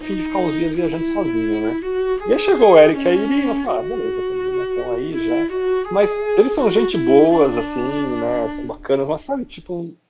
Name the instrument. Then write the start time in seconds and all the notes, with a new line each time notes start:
viola
0.00 D#4
0.76 E4
1.82 F#4
2.19 G#4
2.92 C#4
3.66 F#4
5.13 E4
5.49 F#4
5.84 G#4
6.59 F#4
6.92 E4
7.30 D4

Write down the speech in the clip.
fim de ficar uns dias viajando sozinho, né? E aí chegou o Eric e a Irina, eu falei, ah, beleza também, né? Então aí já. Mas eles são gente boas, assim, né? São bacanas, mas sabe, tipo,